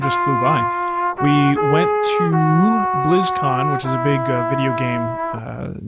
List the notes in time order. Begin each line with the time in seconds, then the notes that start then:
0.01 F4
1.17 F#4
1.55 G#4
2.31 F#4
3.84 E4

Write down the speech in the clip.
just flew by. We went to BlizzCon, which is a big uh, video game uh,